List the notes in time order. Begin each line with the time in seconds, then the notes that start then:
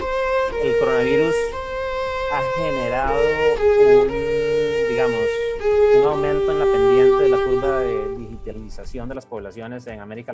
0.00 C5
0.51 A#4
1.52 C5
3.07 A#4
3.57 G#4
4.09 A#4
5.59 G#4
6.12 G4